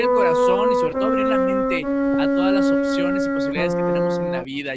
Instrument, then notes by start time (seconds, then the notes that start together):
bassoon
0.00 B3
0.92 C4
1.80 C#4
3.54 F3